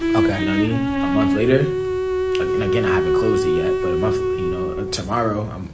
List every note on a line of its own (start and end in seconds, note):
0.00 0.32 E4
0.32 0.68 D#4
0.69 1.39 C#4
1.39 4.96 F#4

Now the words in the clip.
Okay. You know what I mean? A month later, and again, I haven't closed it yet, but a month, you know, uh, tomorrow I'm,